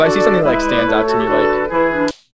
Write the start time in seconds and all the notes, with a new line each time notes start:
0.00 D3 F#4 A4 D5
0.42 G#3 E4 B4 E5
0.67 D5
0.86 A3 C#5
1.06 F#4 A4
1.18 G4
1.24 D3 F#4 B4
1.68 E3 E4 G#4
1.92 D4